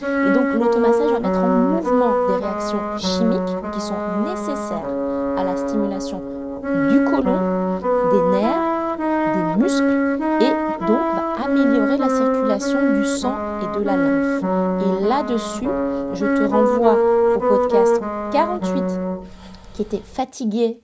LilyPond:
\new Staff \with { instrumentName = "bassoon" } { \time 4/4 \tempo 4 = 100 cis'4 ais4 fis4 b4 | gis4 fis4 gis2 | cis2. cis'4 | fis4 b4 e'4 dis'4 |
cis'4 dis'4 e'4 cis'4 | c'4 cis'4 gis4 cis'4 | fis4 gis4 cis4 cis'8 b8 | ais4 b8 ais8 gis4 fis4 | }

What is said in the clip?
Et donc l'automassage va mettre en mouvement des réactions chimiques qui sont nécessaires à la stimulation du côlon, des nerfs, des muscles et donc va améliorer la circulation du sang et de la lymphe. Et là-dessus, je te renvoie au podcast 48 qui était fatigué,